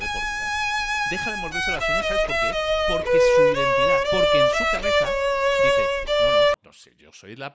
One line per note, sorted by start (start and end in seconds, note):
0.00 1.51 G#5
1.51 1.76 F#5
1.80 2.02 E5
2.02 2.27 D#5
2.28 2.52 E5
2.52 3.03 D#5
3.05 3.54 B4
3.54 4.04 C#5
4.04 4.53 D5
4.53 4.78 E5
4.82 5.04 D5
5.04 6.05 C#5
6.07 6.54 D5